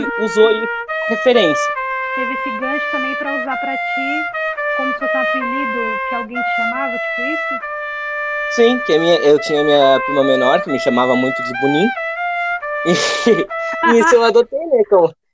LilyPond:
\new Staff \with { instrumentName = "trumpet" } { \time 4/4 \tempo 4 = 138 ais'2 dis''4 d''4 | c''2 d''4. dis''8 | f''2 dis''8 d''4 dis''8~ | dis''8 c''2 f''4 e''8~ |
e''4. d''2~ d''8~ | d''4. e''8 d''8 c''4 d''8~ | d''8 e''2 g''4 e''8 | f''4 d''2 e''4 | }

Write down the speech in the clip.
uhum. usou isso como referência. Teve esse gancho também para usar para ti como se fosse um apelido que alguém te chamava, tipo isso? Sim, que minha, eu tinha minha prima menor que me chamava muito de Bunim. E, e isso eu adotei, né? Como,